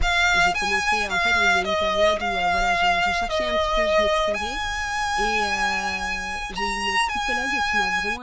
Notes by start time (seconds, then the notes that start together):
0.01 F5
0.54 G#5
1.09 F5
1.64 D#5
2.20 F5
3.29 D#5
4.34 G#5
6.55 A#5
7.08 G#5